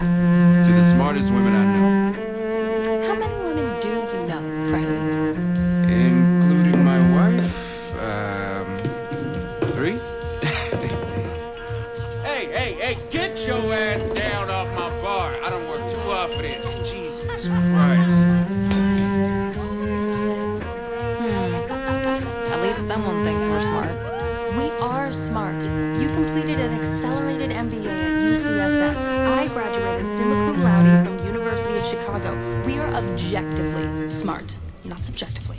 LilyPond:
\new Staff \with { instrumentName = "cello" } { \time 4/4 \tempo 4 = 56 f4 g4 a4 ais4 | dis4 f2 ais4~ | ais1~ | ais16 a4 ais2~ ais8.~ |
ais16 f4 g4 gis4 ais8.~ | ais16 c'8 ais8 gis4 ais4 dis8.~ | dis2 dis'8 d'8 c'8 ais8 | gis8 f8 ais4 ais,4 dis4 | }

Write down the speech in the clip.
to the smartest women I know, How many women do you know, Freddie? including my wife, um, three? hey, hey, hey, get your ass down off my bar. I don't work too hard for this. Jesus Christ. Hmm. At least someone thinks we're smart. We are smart. You completed an accelerated MBA at UCSF. I graduated summa cum laude from University of Chicago. We are objectively smart, not subjectively.